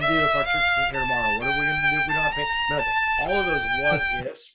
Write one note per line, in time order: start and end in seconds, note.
0.00 0.45 E5
0.45 0.92 F5
0.93 1.40 A5
1.41 2.08 G5
2.08 2.32 A5
2.32 2.78 A#5
2.78 3.25 A5
3.27 4.21 G5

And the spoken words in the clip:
to do if our church isn't here tomorrow? What are we going to do if we don't have pay? Mean, like all of those what ifs